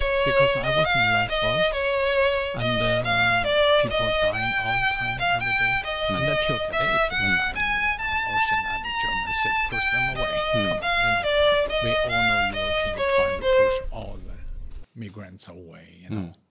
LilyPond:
\new Staff \with { instrumentName = "violin" } { \time 4/4 \tempo 4 = 139 cis''4. dis''8 f''4 dis''4 | cis''2 dis''4 f''4 | d''4 dis''4 g''2 | f''8 g''4 dis''2 e''8~ |
e''8 fis''4 gis''4 a''4.~ | a''8 ais''4 a''4 g''4 dis''8~ | dis''4 f''4 d''4 dis''4 | f''4 dis''4 cis''4 c''4 | }